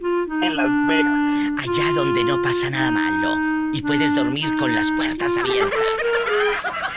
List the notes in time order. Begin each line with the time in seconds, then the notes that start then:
0.00 F4
0.27 D#4
0.54 D4
1.64 F4
2.72 D#4
3.80 D4
4.39 D#4
5.17 F4
5.43 G4
5.72 A4
6.00 A#4
6.26 G#4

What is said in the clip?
En Las Vegas. Allá donde no pasa nada malo. Y puedes dormir con las puertas abiertas.